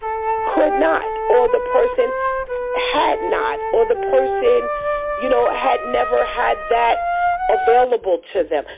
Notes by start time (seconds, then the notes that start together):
0.01 A4
0.50 G4
1.01 A4
1.46 B4
1.97 C5
2.47 B4
2.97 A4
3.93 G4
4.42 D5
5.41 D#5
6.90 F5
7.37 F#5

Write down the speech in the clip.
could not or the person had not or the person, you know, had never had that available to them.